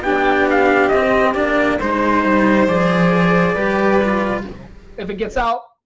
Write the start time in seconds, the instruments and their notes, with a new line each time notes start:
0.00 cello B3 D4, violin G4, trumpet G5
0.50 trumpet F5
0.88 cello C4, trumpet D#5
1.34 cello A#3 D4, trumpet D5
1.79 cello G#3 D#4, violin C5, trumpet C5
2.24 cello G3
2.67 cello F3 G#4, trumpet D5
3.53 cello G3 G4, violin B4
4.02 cello F4